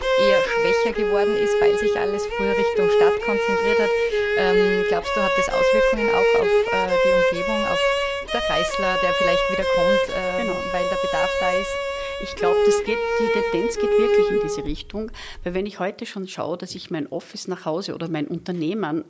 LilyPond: \new Staff \with { instrumentName = "violin" } { \time 4/4 \tempo 4 = 131 c''4 ais'4 gis'2~ | gis'4 ais'4 gis'4 ais'4~ | ais'4 gis'2 cis''4 | c''4 ais'4 gis'8 ais'8 c''4 |
cis''2 dis''4 cis''4~ | cis''4 c''4 cis''2~ | cis''2. gis'4 | ais'2 gis'2 | }